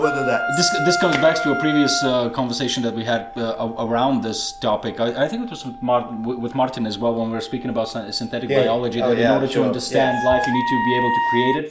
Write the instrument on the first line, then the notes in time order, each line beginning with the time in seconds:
clarinet
0.00 F5
2.11 G5
10.01 G#5
10.52 A#5